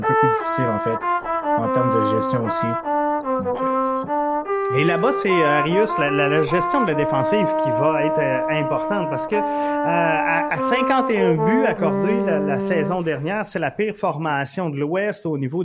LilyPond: \new Staff \with { instrumentName = "trombone" } { \time 4/4 \tempo 4 = 148 a'4 e'4. f'8 e'8 d'8 | c'2 e'4 d'4 | c'8 b16 c'4~ c'16 d'4 g'4~ | g'4 f'4 dis'8 f'8 g'4 |
f'4 dis'2.~ | dis'2. d'4~ | d'2 c'4. ais8 | a4 g2. | }